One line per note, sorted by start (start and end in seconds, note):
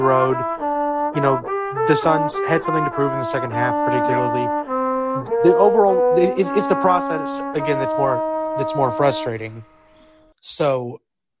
0.00 0.29 F4
0.30 0.59 E4
0.59 1.13 D4
1.13 1.42 E4
1.47 1.75 G4
1.75 2.03 A4
2.03 2.32 D4
2.33 2.62 G4
2.63 2.92 F4
2.92 3.50 E4
3.50 4.65 D4
4.65 5.24 C4
5.27 5.85 A#3
5.85 6.41 B3
6.41 7.57 C#4
7.57 9.32 D#4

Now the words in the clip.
road. You know, the Suns had something to prove in the second half, particularly. The overall, it, it's the process again that's more that's more frustrating. So,